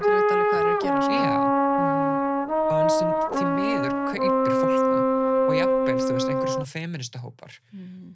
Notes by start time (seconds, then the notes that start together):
0.00 G#4
0.82 C#4
2.47 D#4
3.32 C#4
4.16 C4